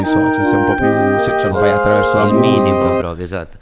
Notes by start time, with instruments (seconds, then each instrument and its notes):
0.00 saxophone D#4 A#4, tuba D#4, clarinet G5
0.39 tuba D4, saxophone F4
0.76 tuba C4, saxophone G4 D#5
1.16 tuba A#3
1.52 tuba G#3, saxophone G#4 C5, clarinet F5
1.90 tuba A#3
2.28 tuba C4, saxophone G4, clarinet D#5